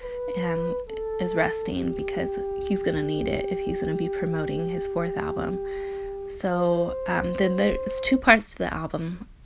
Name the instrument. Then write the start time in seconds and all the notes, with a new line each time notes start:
horn
0.00 B4
0.87 A4
1.75 G4
6.48 C5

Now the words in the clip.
and is resting because he's going to need it if he's going to be promoting his fourth album So um, then there's two parts to the album